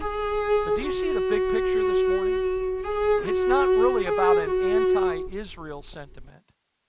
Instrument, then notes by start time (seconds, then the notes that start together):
viola
0.00 G#4
0.83 F#4
2.84 G#4
3.25 F#4
4.05 G#4
4.46 F#4